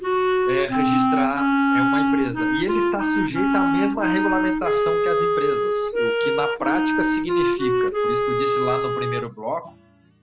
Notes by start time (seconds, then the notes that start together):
0.00 F#4
0.68 C4
1.32 C#4
2.31 D#4
2.65 F4
2.95 D#4
3.31 C#4
3.96 D#4
4.61 G#4
5.92 A#4
6.59 D#4
7.25 F4
7.57 F#4
7.91 G#4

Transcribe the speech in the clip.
é, registrar é uma empresa. E ele está sujeito à mesma regulamentação que as empresas, o que na prática significa, por isso que eu disse lá no primeiro bloco,